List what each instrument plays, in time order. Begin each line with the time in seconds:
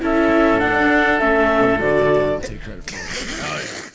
0.00 cello C#4, viola E4, oboe A4, clarinet E5
0.59 viola D4, cello D4, clarinet F#5
1.19 cello A3, viola C#4, clarinet E5
1.79 cello D3, viola F#4, clarinet D5